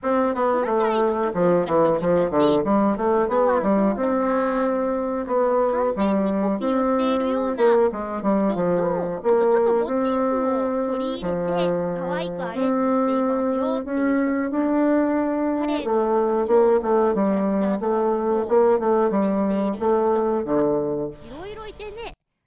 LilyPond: \new Staff \with { instrumentName = "bassoon" } { \time 4/4 \tempo 4 = 91 c'8 b8 a4 f8 e8 f8 d8 | g8 a8 b8 g8 c'2 | b4 g4 c'4. ais8 | gis8 g8 f4 ais4 c'4~ |
c'4 f2 c'4~ | c'4 cis'4 d'2 | a4 ais8 a8 g4 a4 | ais8 a8 g4 a4 d4 | }